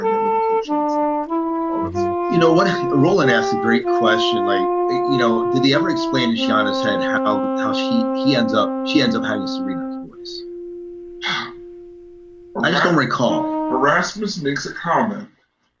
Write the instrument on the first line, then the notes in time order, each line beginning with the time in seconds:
saxophone
0.00 A4
0.65 D4
1.26 E4
1.90 F4
3.17 G4
3.80 F4
5.69 E4
6.32 C4
10.09 F4
13.23 D#4